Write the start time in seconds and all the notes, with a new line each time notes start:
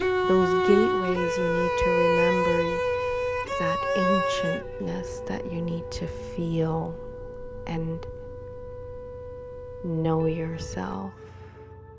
0.00 F#4
1.15 B4
3.47 C#5
4.61 B4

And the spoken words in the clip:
Those gateways you need to remember. That ancientness that you need to feel and know yourself.